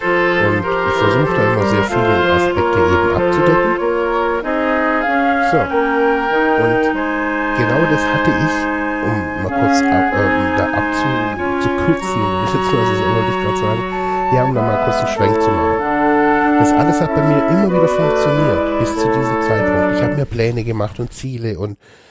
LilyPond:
<<
  \new Staff \with { instrumentName = "flute" } { \time 4/4 \tempo 4 = 95 c''2. f''4 | cis''4 c''4 cis''4 dis''4 | f''4 g''2 gis''4~ | gis''2. f''8 fis''8 |
gis''2. ais''4~ | ais''2 a''4 e''4 | cis''4 fis''2 e''4 | d''2 cis''4 d''4 | }
  \new Staff \with { instrumentName = "oboe" } { \time 4/4 a'4 ais'4 a'8 ais'8 c''4 | ais'4 a'4 ais'4 gis'4~ | gis'4 ais'2 c''4~ | c''2. gis'4~ |
gis'4 c''4 cis''2~ | cis''2. b'4 | a'1 | b'2 a'2 | }
  \new Staff \with { instrumentName = "clarinet" } { \time 4/4 f'4 g'2 f'4~ | f'2. dis'4 | cis'2 dis'2~ | dis'2. cis'4 |
dis'2 f'4 fis'4~ | fis'2. b4 | e'4 d'2 e'4 | fis'4 e'2 d'4 | }
  \new Staff \with { instrumentName = "bassoon" } { \time 4/4 f4. e8 f8 g8 a8 f8 | ais4 f4 ais4 c'4 | cis'4 ais4 dis4 gis4~ | gis2. cis'4 |
c'4 gis4 cis'4 fis4~ | fis2. gis4 | a4 d4 d'4 cis'4 | b8 a8 gis4 a4 fis4 | }
>>